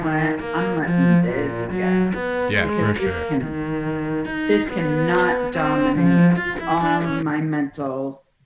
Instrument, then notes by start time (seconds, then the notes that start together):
cello
0.00 D#3
0.39 A#3
0.86 F3
1.27 A#2
1.70 F#3
2.14 B3
2.53 G#3
2.98 A#3
3.41 D#3
4.25 D#4
4.69 B3
5.53 C4
5.96 F3
6.36 F4
6.60 E4
6.81 D4
7.04 C#4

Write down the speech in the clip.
what? I'm letting this go yeah, because for this sure. can this cannot dominate all my mental